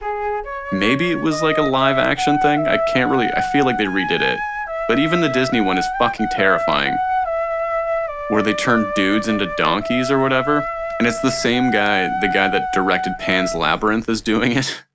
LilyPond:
\new Staff \with { instrumentName = "flute" } { \time 4/4 \tempo 4 = 141 gis'4 cis''2 dis''4 | e''4 fis''4 e''4 fis''4~ | fis''4 gis''2 e''4~ | e''4 fis''4 g''8 fis''8 e''4 |
fis''4 e''2 d''4~ | d''2. e''4~ | e''2. fis''4~ | fis''2. e''4 | }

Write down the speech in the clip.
maybe it was like a live action thing. I can't really I feel like they redid it. But even the Disney one is fucking terrifying where they turn dudes into donkeys or whatever. And it's the same guy, the guy that directed Pan's Labyrinth, is doing it.